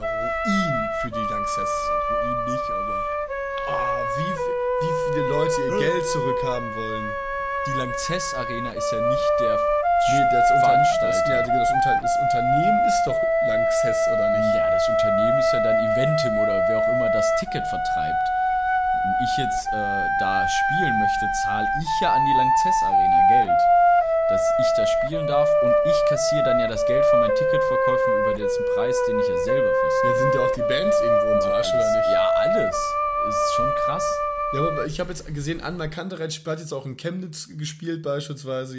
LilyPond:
\new Staff \with { instrumentName = "flute" } { \time 4/4 \tempo 4 = 55 e''4 d''2 cis''4 | b'2 cis''2 | d''4 f''4 e''8 f''16 g''16 f''4 | e''1 |
fis''2 g''2 | a''4 g''8 f''8 e''4 d''4 | e''8 d''8 c''4 b'4 c''4 | d''4 e''4 d''2 | }